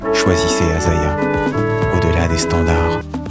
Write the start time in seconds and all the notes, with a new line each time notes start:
0.00 A3 C#4 E4 A4
0.74 D3 D4 F#4
1.15 G#4 B4
1.51 A2 E4 A4 C#5
2.28 E3 G#4 B4
2.68 D4